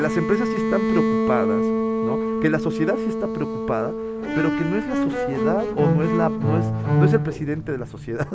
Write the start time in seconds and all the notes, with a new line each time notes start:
0.00 A3
4.25 D4
4.88 C#4
5.11 B3
5.35 A3
5.57 G#3
5.79 E3
6.01 A3
6.42 A2
6.86 D3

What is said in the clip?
las empresas sí están preocupadas, ¿no? Que la sociedad sí está preocupada, pero que no es la sociedad o no es la no es no es el presidente de la sociedad,